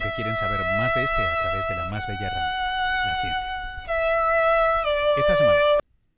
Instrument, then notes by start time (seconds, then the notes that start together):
violin
0.00 E5
1.94 F#5
3.87 E5
4.84 D5